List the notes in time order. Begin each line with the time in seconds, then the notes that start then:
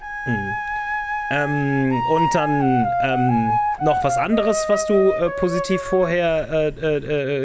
0.00 G#5
1.90 A#5
2.37 G#5
2.60 F#5
2.83 F5
3.07 F#5
3.28 G#5
3.78 F#5
4.02 F5
4.28 D#5
5.23 C#5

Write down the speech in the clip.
Mhm. Ähm, und dann ähm, noch was anderes, was du äh, positiv vorher äh, äh,